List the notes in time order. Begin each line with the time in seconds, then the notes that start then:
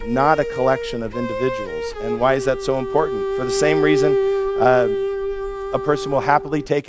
0.00 A#4
1.11 C5
1.66 A#4
1.93 G#4
2.20 G4